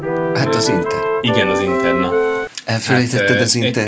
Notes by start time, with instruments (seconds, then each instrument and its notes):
0.00 tuba E3, trombone B3, horn E4, trumpet G4
0.42 tuba A3, trombone C4, trumpet A4
0.62 trombone D4, trumpet B4
0.83 trombone E4, horn A4, trumpet C5
1.23 tuba B3, trombone D4, horn G4, trumpet D5
1.64 trombone C4, tuba C4, trumpet E5
2.07 tuba A3, horn A4, trumpet F#5